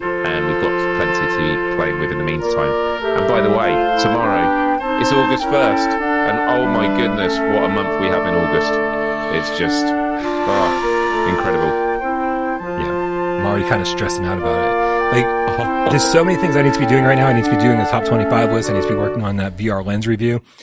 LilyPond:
<<
  \new Staff \with { instrumentName = "flute" } { \time 4/4 \tempo 4 = 100 c''1 | d''4 e''4 f''4 g''4 | a''4 g''4 fis''4 e''4~ | e''4 d''2. |
fis''4 a''4 ais''4 g''4~ | g''4 a''2. | f''4 g''2 a''4 | g''4 fis''4 e''4 d''4 | }
  \new Staff \with { instrumentName = "oboe" } { \time 4/4 a'1 | ais'2 c''4 g'4 | c''4 ais'8 a'4. b'4 | a'1~ |
a'4 d''2. | c''1 | d''2 c''8 ais'8 a'4~ | a'1 | }
  \new Staff \with { instrumentName = "clarinet" } { \time 4/4 f'1~ | f'4 g'4 f'8 e'8 d'4 | dis'4 e'4 d'2 | cis'4 a2. |
d'4 f'2. | e'4 f'2.~ | f'2 e'2~ | e'4 d'4 cis'4 fis'4 | }
  \new Staff \with { instrumentName = "bassoon" } { \time 4/4 f1 | ais4 a8 g8 a4 b4 | c'4 cis'4 d'4 g4 | a4 d2. |
d'4. c'8 ais8 a8 ais4 | c'4 f2. | ais2 c'4 cis'4~ | cis'4 d'4 a4 d4 | }
>>